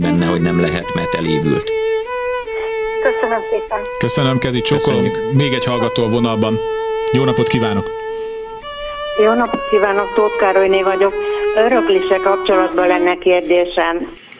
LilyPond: \new Staff \with { instrumentName = "violin" } { \time 4/4 \tempo 4 = 146 d'8 e'8 fis'4 b'4 a'8 gis'8 | a'4 b'4 a'2~ | a'4 b'2 a'4~ | a'4 b'2 a'4~ |
a'1~ | a'4 d''2 cis''4 | ais'2 fis'4 gis'4~ | gis'8 e'8 fis'4. e'8 dis'4 | }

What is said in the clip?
benne, hogy nem lehet, mert elévült. Köszönöm szépen. Köszönöm, Kezi Csokolom. Még egy hallgató a vonalban. Jó napot kívánok! Jó napot kívánok, Tóth Károlyné vagyok. Öröklése kapcsolatban lenne kérdésem.